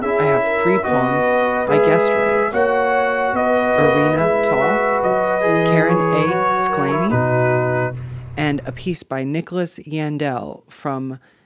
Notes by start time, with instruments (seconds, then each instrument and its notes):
0.00 tuba C#4, trombone E4, horn G#4, trumpet E5
0.43 horn A#4
0.82 tuba B3, trombone F#4, horn B4, trumpet D#5
1.67 tuba G#3, trombone G#4, trumpet E5
2.51 tuba A#3, trombone F#4, horn C#5, trumpet F#5
3.33 tuba B3, horn B4, trumpet D#5
3.78 tuba A#3
4.15 tuba G#3, trombone E4, trumpet E5
4.60 trombone F#4
5.02 tuba F#3, trumpet D#5
5.40 tuba E3, trombone G#4
5.87 trumpet C#5
6.26 tuba F#3, trombone F#4
6.68 horn A#4
6.90 trombone E4
7.09 tuba B2, trombone D#4, horn F#4, trumpet B4